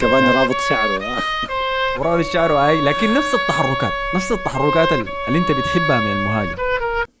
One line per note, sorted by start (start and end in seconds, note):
0.00 0.49 C5
0.49 0.99 C#5
0.99 1.48 D#5
1.48 1.98 C5
2.01 4.53 C#5
4.53 5.03 C5
5.05 6.56 C#5
6.57 6.80 B4
6.80 7.05 A#4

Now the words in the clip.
كمان. رابط شعره آه. وراضي الشعر هاي لكن نفس التحركات نفس التحركات ال- اللي أنت بتحبها من المهاجم.